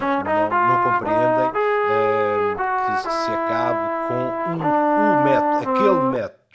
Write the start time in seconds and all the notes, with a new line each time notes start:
0.00 C#4
0.25 D#4
0.51 F4
1.05 D#4
1.54 G#4
2.58 F#4
3.04 E4
4.62 D4
5.64 C4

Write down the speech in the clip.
não, não compreendem uh, que se acabe com um, o método, aquele método.